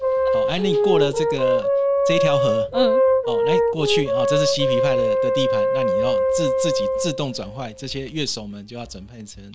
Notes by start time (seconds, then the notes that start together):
0.00 C5
0.57 G#4
1.12 A#4
1.37 C5
1.61 C#5
2.72 C5
3.23 A#4
3.78 G#4
4.04 C#5
4.58 C5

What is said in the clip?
好，哎，你过了这个这一条河，嗯。哦，那过去哦，这是西皮派的的地盘，那你要自自己自动转换，这些乐手们就要转换成